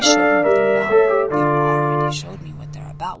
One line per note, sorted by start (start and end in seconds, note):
0.00 0.44 D4
0.00 0.43 A4
0.00 0.85 D5
0.00 0.43 F5
0.43 0.87 G3
0.43 0.85 A#4
0.43 1.28 E5
0.89 1.30 A3
0.89 1.08 A4
0.89 1.28 C#5
1.08 1.29 G4
1.28 2.14 D3
1.28 2.15 F4
1.28 2.13 A4
1.28 2.15 D5